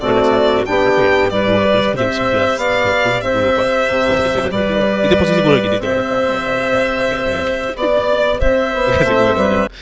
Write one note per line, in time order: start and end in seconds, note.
0.00 0.65 A3
0.00 0.65 C4
0.00 0.67 F#4
0.00 0.65 D5
0.65 1.31 B3
0.65 1.29 D4
0.65 1.32 G4
0.65 1.29 G5
1.29 1.95 G3
1.29 9.03 G4
1.29 1.95 B4
1.29 1.94 D5
1.95 2.56 C4
1.95 2.59 C5
1.95 2.58 E5
2.56 3.21 B3
2.56 3.23 D5
2.56 3.20 F5
3.20 3.86 C4
3.20 4.52 C5
3.20 4.49 E5
3.87 4.50 C3
4.50 5.78 G3
4.50 5.82 B4
4.50 5.80 D5
5.78 7.72 C4
5.78 7.75 C5
5.78 7.76 E5
7.76 8.40 B3
7.76 8.40 D5
7.76 8.39 D5
8.39 8.74 C4
8.39 9.36 C5
8.39 9.67 E5
8.74 9.04 B3
9.04 9.36 A3
9.04 9.67 C4
9.36 9.67 G3
9.36 9.67 B4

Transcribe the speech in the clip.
pada saat jam berapa ya? Jam 12 apa jam 11.30 gue lupa. Untuk posisi lu tidur Itu posisi gue lagi tidur. hebat ya tahu Hebat. jam oke terus Iya. Enggak sih gue gak tahu jam.